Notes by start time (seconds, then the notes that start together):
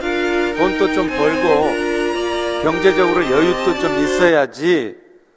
0.00 D4 F4 A#4 F5
0.54 D#4 G5
1.07 C4 C5 G#5
1.59 D4 F4 A#4 A#5
2.14 A#3 D5
2.67 D#4 G4 A#4 G5
3.21 C4 D#5 A5
3.73 D4 F#4 D5
4.03 C5